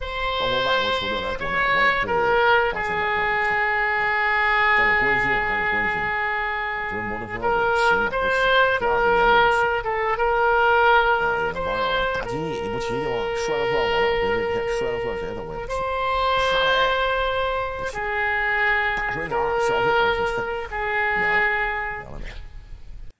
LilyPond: \new Staff \with { instrumentName = "oboe" } { \time 4/4 \tempo 4 = 87 c''2 cis''4 ais'4 | gis'1~ | gis'2~ gis'8. ais'4 c''16~ | c''8. ais'4. a'8 ais'4~ ais'16~ |
ais'8. c''4 ais'2~ ais'16~ | ais'2~ ais'8. c''4~ c''16~ | c''2 gis'2 | ais'2 gis'2 | }